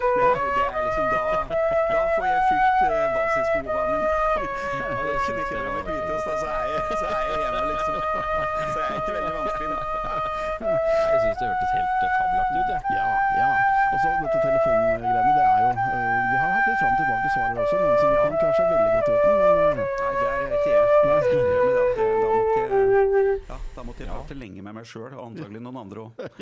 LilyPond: \new Staff \with { instrumentName = "flute" } { \time 4/4 \tempo 4 = 82 b'8 cis''8 dis''4 e''4 fis''4 | e''4 dis''4 cis''2 | dis''1~ | dis''2~ dis''8 e''4 fis''8~ |
fis''4. g''2 e''8~ | e''8 fis''4 g''2~ g''8 | d''4 e''4 d''4 cis''4 | d''4 b'4 a'4 g'4 | }